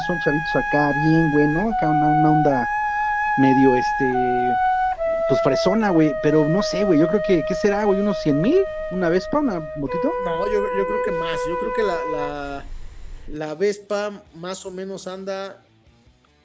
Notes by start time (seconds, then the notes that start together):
0.00 G#5
1.68 F#5
2.49 G#5
4.12 F#5
4.97 E5
5.78 D#5
9.87 B4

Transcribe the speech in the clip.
son chavitos acá bien, güey, ¿no? Acá una, onda medio, este, pues fresona, güey. Pero no sé, güey, yo creo que, ¿qué será, güey? ¿Unos 100 mil? ¿Una Vespa, una motito? No, yo, yo creo que más. Yo creo que la, la, la Vespa más o menos anda